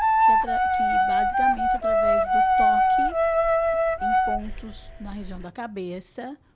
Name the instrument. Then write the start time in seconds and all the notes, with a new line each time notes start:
flute
0.00 A5
0.45 F#5
1.32 G5
1.56 F#5
1.81 E5
2.24 F#5
3.11 E5
3.97 F#5